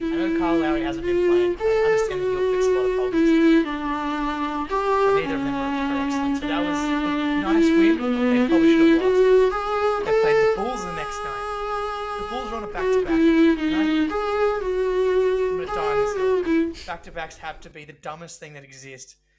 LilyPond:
\new Staff \with { instrumentName = "viola" } { \time 4/4 \tempo 4 = 115 e'2 f'4 a'4 | fis'2 e'4 d'4~ | d'4 g'4 cis'2~ | cis'16 d'2 e'4 b8.~ |
b16 e'4 fis'4 gis'4 a'8.~ | a'16 gis'2.~ gis'8.~ | gis'8 fis'8 e'4 dis'4 gis'4 | fis'2 gis'4 fis'8 e'8 | }